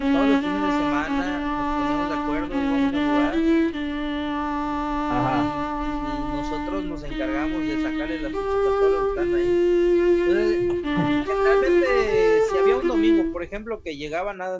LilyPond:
\new Staff \with { instrumentName = "viola" } { \time 4/4 \tempo 4 = 144 cis'4 d'4. cis'8 d'4~ | d'2 cis'4 d'4 | e'4 d'2.~ | d'1~ |
d'4 dis'2. | g'2 f'2~ | f'2 d'4 g'4 | f'8 g'8 a'4 g'8. f'16 e'4 | }